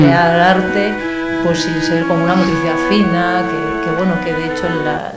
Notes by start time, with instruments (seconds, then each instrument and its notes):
0.00 cello D#4, viola F#4, trumpet B4, clarinet F#5
0.99 viola E4, cello E4, clarinet G#5
1.47 cello D#4
2.00 cello C#4, trumpet C#5
2.50 cello B3
2.98 cello A3, clarinet F#5
3.98 cello B3, viola D#4, trumpet B4
4.49 trumpet A4
4.74 trumpet F#4